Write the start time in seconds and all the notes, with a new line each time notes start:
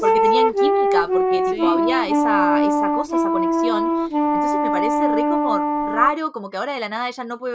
0.00 A4
0.52 G4
1.04 F#4
1.55 E4
2.05 D4
3.06 E4
4.08 D4